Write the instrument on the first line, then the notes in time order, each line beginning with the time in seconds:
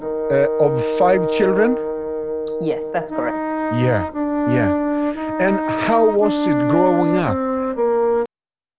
bassoon
0.00 D#3
3.09 D#4
4.12 D4
5.14 D#4
6.20 D4
7.24 C4
7.75 A#3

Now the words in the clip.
uh, of five children? Yes, that's correct. Yeah, yeah. And how was it growing up?